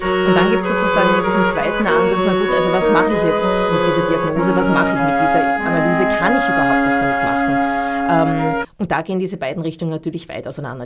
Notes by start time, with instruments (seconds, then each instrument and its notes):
0.00 bassoon F#3, clarinet F#4, oboe A#4, flute C#5
0.59 clarinet G#4, oboe B4
0.92 bassoon F3
1.22 bassoon F#3, oboe A#4
1.53 bassoon G#3, oboe B4
1.84 bassoon A#3, clarinet F#4, oboe C#5
2.15 bassoon F#3
2.45 bassoon B3, flute D#5
2.79 bassoon A#3, clarinet D#4
3.08 bassoon G#3, clarinet G#4, oboe B4
3.41 bassoon F#3
3.69 bassoon F3, flute C#5
4.34 bassoon F#3, clarinet C#4, oboe A#4
4.65 flute D#5
4.94 bassoon C#3, oboe G#4, flute F5
5.57 bassoon G#3, clarinet C4, flute D#5
6.17 bassoon C#3, clarinet C#4, flute F5
8.37 oboe A#4